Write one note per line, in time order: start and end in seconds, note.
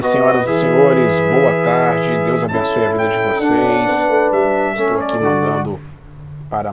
0.00 0.45 B3
0.00 0.47 F#4
0.00 2.48 B4
0.00 0.46 D#5
0.45 2.48 E3
0.45 2.50 G#4
0.45 2.48 E5
2.48 3.39 C#4
2.48 3.41 E4
2.48 3.85 A4
2.48 2.93 A5
2.97 3.41 G5
3.39 3.61 D4
3.39 4.76 D4
3.39 4.31 F#5
3.62 3.85 C#4
3.85 4.08 B3
3.85 4.74 B4
4.08 4.31 A3
4.31 4.76 G3
4.31 4.99 E5
4.74 5.20 A3
4.74 5.21 C#4
4.74 5.64 A4
5.00 5.67 D5
5.20 5.65 D3
5.20 5.68 F#4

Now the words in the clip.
senhoras e senhores, boa tarde. Deus abençoe a vida de vocês. Estou aqui mandando para